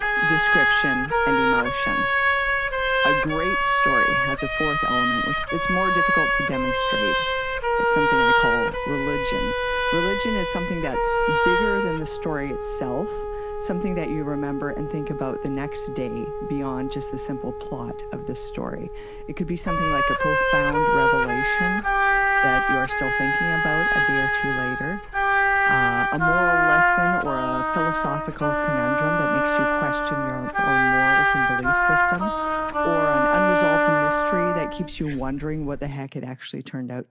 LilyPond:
\new Staff \with { instrumentName = "oboe" } { \time 4/4 \tempo 4 = 55 gis'4 ais'8 cis''4 c''8 cis''4 | dis''4 cis''4 c''4 ais'4 | b'2 ais'4 gis'4~ | gis'1~ |
gis'2 cis''8 c''8 ais'8 gis'8 | g'4 gis'2 g'4 | f'4 dis'4 d'2 | g'4 f'8 dis'8 d'2 | }